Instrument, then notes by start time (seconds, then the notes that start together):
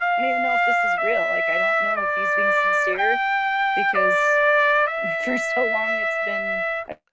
trumpet
0.00 F5
0.97 E5
1.95 D5
2.97 G5
3.94 D5
4.87 E5